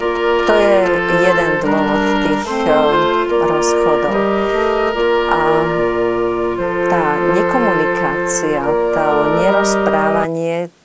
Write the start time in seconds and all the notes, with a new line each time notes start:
0.00 A#3 F4 A#4 D5
0.81 F3 A4 C5
1.62 G3 D4 A#4
2.44 A3 C4 C5
2.88 F4
3.28 A#3 A#4 D5
4.06 G3 G4 D#5
4.53 A3
4.93 A#3 F4 D5
5.75 A#2
6.57 F3 A4 C5
8.61 A#3 A#4 D5
9.05 A3
9.45 G3 G4 D#5